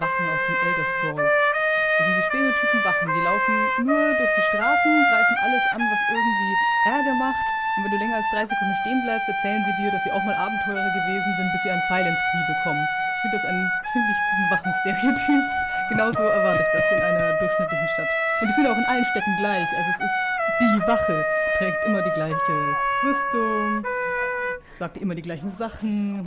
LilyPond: \new Staff \with { instrumentName = "trumpet" } { \time 4/4 \tempo 4 = 78 c''4. d''8 dis''4 d''4 | c''4 dis''4 f''4 g''8 gis''8 | ais''4 a''2 g''4~ | g''2 fis''2~ |
fis''2 gis''4 fis''4~ | fis''4 dis''2 e''4 | fis''4 gis''4 fis''8 e''8 dis''4~ | dis''4 cis''2 b'4 | }